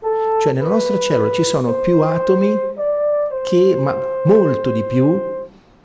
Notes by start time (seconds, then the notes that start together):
0.02 A4
0.58 B4
1.65 C5
2.76 D5
3.31 C5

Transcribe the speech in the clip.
Cioè nella nostra cellula ci sono più atomi che, ma molto di più,